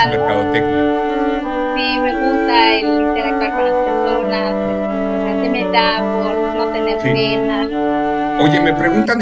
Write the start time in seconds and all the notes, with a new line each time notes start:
0.00 D3 D4 A4 F#5
0.69 D4
1.07 C#4
1.42 B3 B4 G5
2.10 C#4 E4 A4
2.80 D4 F#5
3.16 C#4
3.50 B3 B4
3.85 A3
4.20 G3 E5
4.89 C#4 A4
5.57 F#3 D4 D5
5.94 G3 E5
6.30 A3
7.02 C#4
7.68 D3 D4 F#5
8.36 D4
8.76 E4
8.93 C#4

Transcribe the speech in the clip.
y mercadotecnia. Sí, me gusta el interactuar con las personas, el, o sea, se me da por no tener pena. Oye, me preguntan